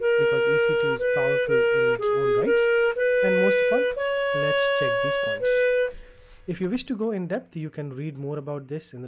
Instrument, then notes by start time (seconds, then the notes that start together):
clarinet
0.00 A#4
0.99 B4
1.48 A#4
1.98 G#4
2.44 A#4
2.96 B4
3.95 C#5
5.40 B4